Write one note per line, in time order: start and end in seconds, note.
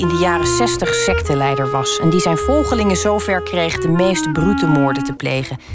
0.00 0.81 F4
0.81 1.22 A#4
1.24 3.72 G#4
3.73 3.92 F#4
3.92 4.12 F4
4.12 4.32 D#4
4.32 5.15 C#4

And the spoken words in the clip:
in de jaren 60 secteleider was. En die zijn volgelingen zover kreeg de meest brute moorden te plegen.